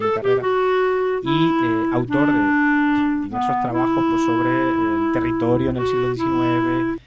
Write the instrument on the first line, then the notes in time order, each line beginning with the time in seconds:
clarinet
0.00 A4
0.22 G4
0.40 F#4
1.22 E4
2.08 D4
3.29 B3
3.70 E4
5.75 F#4
6.16 E4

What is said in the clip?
mi carrera, y eh, autor de diversos trabajos pues, sobre el territorio en el siglo XIX,